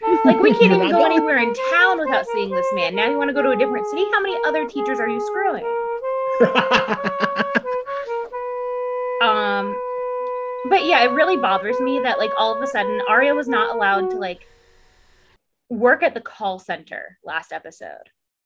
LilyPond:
\new Staff \with { instrumentName = "saxophone" } { \time 4/4 \tempo 4 = 134 a'4 ais'4 a'4 ais'8 c''8 | ais'8 c''8 ais'8 c''4 ais'4 gis'8~ | gis'4. ais'4 gis'4.~ | gis'8 ais'4 c''2 cis''8~ |
cis''4 b'8 cis''8 ais'8 b'4.~ | b'1 | cis''2 b'4 cis''4~ | cis''8 b'4. ais'4 fis'4 | }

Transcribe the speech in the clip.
Like we can't even go going. anywhere in town without seeing this man. Now you want to go to a different city? How many other teachers are you screwing? Um, but yeah, it really bothers me that like all of a sudden Aria was not allowed to like work at the call center last episode